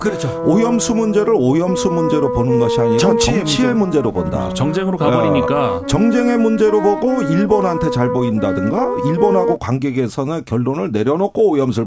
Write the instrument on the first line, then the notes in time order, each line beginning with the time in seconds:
bassoon
0.00 E3
1.64 B3
2.46 A#3
3.28 G#3
4.14 F#3
4.97 B3
5.79 C#4
6.65 D#4
7.05 C#4
7.47 B3
8.35 C#4
8.73 B3
9.15 A#3